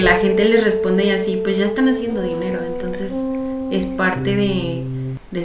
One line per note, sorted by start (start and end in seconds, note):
0.00 2.06 A3
2.08 3.08 B3
3.08 4.12 C4
4.14 5.17 C3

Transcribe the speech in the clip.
la gente les responde y así, pues ya están haciendo dinero. Entonces es parte de, de